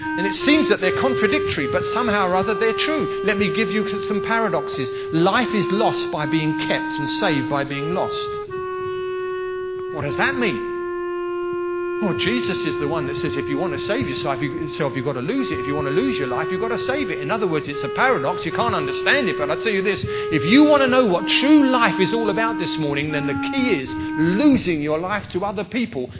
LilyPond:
\new Staff \with { instrumentName = "clarinet" } { \time 4/4 \tempo 4 = 78 dis'8 f'8 g'4 gis'4 g'4~ | g'2. f'4 | dis'2 gis'4 fis'4~ | fis'4 f'2.~ |
f'1 | fis'2. gis'4 | fis'2 gis'4. dis'8~ | dis'2 cis'4 dis'4 | }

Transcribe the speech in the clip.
And it seems that they're contradictory, but somehow or other they're true. Let me give you some paradoxes. Life is lost by being kept and saved by being lost. What does that mean? Well, Jesus is the one that says if you want to save yourself, you've got to lose it. If you want to lose your life, you've got to save it. In other words, it's a paradox. You can't understand it. But I'll tell you this if you want to know what true life is all about this morning, then the key is losing your life to other people.